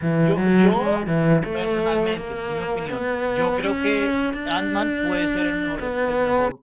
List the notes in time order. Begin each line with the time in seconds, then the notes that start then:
0.01 E3
0.36 F#3
0.73 G#3
1.06 E3
1.45 A3
2.17 A#3
2.89 B3
3.62 C#4
4.33 D4
5.79 B3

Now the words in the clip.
yo, yo personalmente, esto es mi opinión, yo creo que Ant-Man puede ser el mejor, el mejor